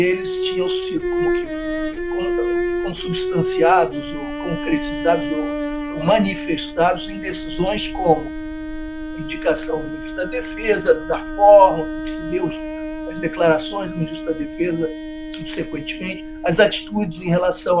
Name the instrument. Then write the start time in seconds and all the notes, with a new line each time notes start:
viola
0.03 F#4
0.99 F4
1.44 D#4
1.95 F4
2.98 F#4
3.90 D4
6.87 D#4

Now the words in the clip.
eles tinham sido como que consubstanciados ou concretizados ou manifestados em decisões como a indicação do ministro da Defesa, da forma com que se deu as declarações do ministro da Defesa subsequentemente, as atitudes em relação